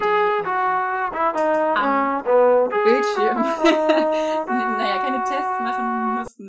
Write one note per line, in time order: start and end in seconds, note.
0.00 0.44 G#4
0.45 1.12 F#4
1.13 1.34 E4
1.34 1.79 D#4
1.79 2.24 C#4
2.25 2.70 B3
2.71 3.15 G#4
3.15 3.36 F#4
3.36 3.58 E4
3.58 4.47 D#4
4.47 6.26 F#4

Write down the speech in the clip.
die ähm, am Bildschirm, naja, keine Tests machen mussten,